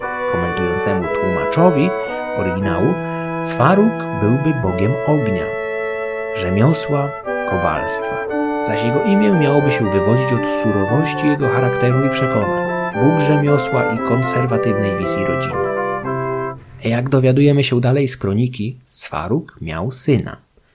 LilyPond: <<
  \new Staff \with { instrumentName = "trumpet" } { \time 4/4 \tempo 4 = 116 d''2 e''4 fis''4~ | fis''4 gis''2.~ | gis''4 e''2.~ | e''2 g''4 a''8 g''8 |
fis''2 g''4 ais''4 | a''2 g''4 e''4 | a''4 g''4 f''4 e''4 | d''4 e''4 d''4 c''4 | }
  \new Staff \with { instrumentName = "horn" } { \time 4/4 b'4 a'4 b'4 cis''4 | b'1~ | b'4 cis''2.~ | cis''2 d''4 a'4~ |
a'2 ais'8 c''8 d''4~ | d''4. c''8 b'4 c''4~ | c''4 b'4 a'4 g'8 a'8 | b'4 c''4 b'4 g'4 | }
  \new Staff \with { instrumentName = "trombone" } { \time 4/4 fis'2 e'2 | dis'4 e'2.~ | e'2 a'2~ | a'2 g'8 f'8 e'4 |
d'2. g'4~ | g'4 fis'4 g'2 | f'8 e'8 d'4 c'8 d'8 e'8 f'8 | g'2 f'16 e'16 f'8 e'4 | }
  \new Staff \with { instrumentName = "tuba" } { \time 4/4 b4 fis4 gis4 a4 | b4 e2.~ | e4 a2.~ | a2 b4 cis'4 |
d'2 ais8 a8 g4 | d'4 d4 g4 c'4 | f4 g4 a8 b8 c'4 | g8 f8 e8 c8 g4 c4 | }
>>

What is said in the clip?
komentującemu tłumaczowi oryginału, Swaruk byłby bogiem ognia rzemiosła, kowalstwa. Zaś jego imię miałoby się wywodzić od surowości jego charakteru i przekonań, Bóg rzemiosła i konserwatywnej wizji rodziny. Jak dowiadujemy się dalej z kroniki, Sfaruk miał syna.